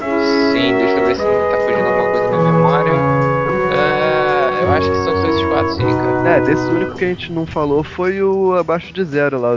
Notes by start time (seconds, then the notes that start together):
0.00 C#4 E4 G#4 E5
0.59 F#4 A#4
1.16 G#3 G#4 B4 D#5
1.76 F#3
2.31 E3 C#5
2.89 C#3
3.48 F#3 F#4
4.63 F#2 A#4
5.20 E4
5.77 B2 D#4 F#4 B4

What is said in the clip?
Sim, deixa eu ver se tá fugindo alguma coisa na minha memória. Ah, eu acho que são só esses quatro, sim, cara. É, desse o único que a gente não falou foi o abaixo de zero lá